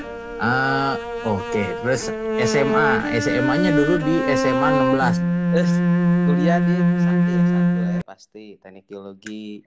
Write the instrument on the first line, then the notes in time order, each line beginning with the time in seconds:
cello
0.00 A#3
2.00 A3
3.01 D4
4.00 C4
5.00 F3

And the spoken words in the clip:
Eh, oke terus SMA SMA-nya dulu di SMA 16 Eh, kuliah di Trisakti ya satu ya pasti teknik geologi.